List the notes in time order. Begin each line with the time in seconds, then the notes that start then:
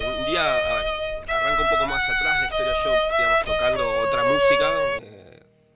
0.00 D#5
1.28 E5
1.88 F#5
2.51 D#5
3.11 E5
3.46 D#5
3.75 C#5